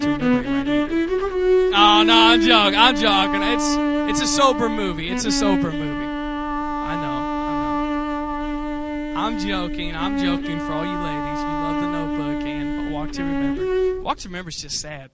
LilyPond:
\new Staff \with { instrumentName = "viola" } { \time 4/4 \tempo 4 = 137 d'8 b8 cis'8 d'8 e'8 fis'16 g'16 fis'4 | e'2 d'2~ | d'2.~ d'8 b8 | cis'4 d'2.~ |
d'1~ | d'2~ d'8. cis'4 d'16~ | d'1~ | d'2 cis'4 fis'4 | }